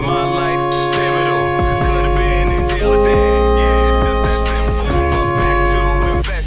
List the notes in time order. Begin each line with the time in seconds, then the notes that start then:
0.00 C#3 F4 G#4 C#5
2.78 G#3 C4 D#5
4.84 C#3 F4 C#5